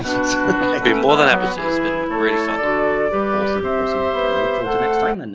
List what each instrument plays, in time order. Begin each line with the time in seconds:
0.00 bassoon B2, clarinet D4, oboe F#4, flute B4
0.56 bassoon B3
0.80 bassoon A3, clarinet C#4
1.06 bassoon G#3, clarinet B3, oboe E4
1.29 bassoon F#3, oboe F#4
1.55 bassoon E3, clarinet E4, oboe G#4
2.08 bassoon A3, oboe A4, flute C#5
2.56 bassoon D3, clarinet F#4, flute D5
3.09 bassoon G3, clarinet G4, oboe B4
3.62 bassoon C4, oboe C5, flute E5
4.12 bassoon B3
4.63 bassoon A3, clarinet A4, flute F#5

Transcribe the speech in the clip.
so, be more than happy to. It's been really fun. Awesome, awesome. Uh, I look forward to next time then.